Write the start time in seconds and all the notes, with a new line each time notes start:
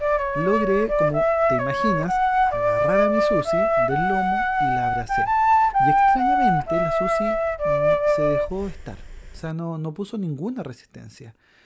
0.00 D5
0.18 C#5
0.88 D5
1.12 E5
1.58 C#5
2.06 F#5
2.50 D5
3.44 E5
3.88 F#5
5.08 G5
5.25 A5
5.73 G5
6.17 F#5
6.66 E5
7.58 D5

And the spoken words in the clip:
Logré, como te imaginas, agarrar a mi Susi del lomo y la abracé. Y extrañamente la Susi mm, se dejó estar. O sea, no, no puso ninguna resistencia